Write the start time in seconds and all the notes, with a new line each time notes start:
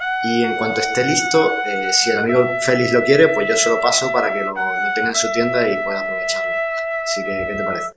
0.00 F#5
2.28 E5
4.55 F#5
5.13 E5